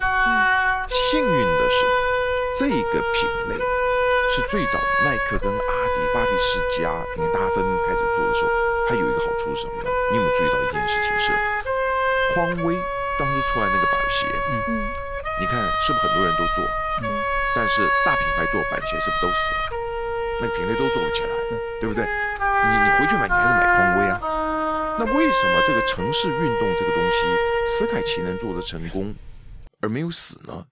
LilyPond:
\new Staff \with { instrumentName = "oboe" } { \time 4/4 \tempo 4 = 67 fis'4 b'2 ais'4 | b'4 cis''4 b'2 | ais'2. b'4 | gis'4 c''4 cis''2~ |
cis''4 dis''2 cis''4~ | cis''4 dis''4 ais'2~ | ais'8 gis'8 g'4 f'4 dis'4 | c''4 ais'2. | }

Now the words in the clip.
嗯。幸运的是，这个品类是最早耐克跟阿迪、巴黎世家，你看大家纷纷开始做的时候，它有一个好处是什么呢？你有没有注意到一件事情是，匡威当初出来那个板鞋，嗯，你看是不是很多人都做？对，但是大品牌做板鞋是不是都死了？那个品类都做不起来，对对不对？你你回去买，你还是买匡威啊。那为什么这个城市运动这个东西，斯凯奇能做的成功，而没有死呢？